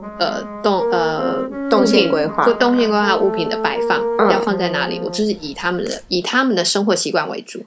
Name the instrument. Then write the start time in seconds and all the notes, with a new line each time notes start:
bassoon
0.00 G#3
0.77 A#3
1.15 C4
1.49 C#4
2.25 G#3
3.00 A3
3.73 A#3
4.47 F3